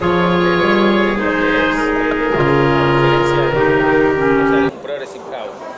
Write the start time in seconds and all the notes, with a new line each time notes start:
0.00 F3 F4 G#4 C#5
0.60 G3
1.15 G#3 D#4 C5
1.76 A#4
2.35 C#3 F4
3.53 D#3 D#4 G4
4.15 C#4